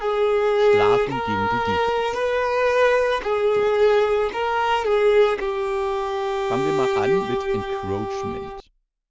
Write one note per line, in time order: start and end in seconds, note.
0.00 1.07 G#4
1.10 2.14 A#4
2.14 3.21 B4
3.23 4.30 G#4
4.32 4.84 A#4
4.84 5.38 G#4
5.39 8.60 G4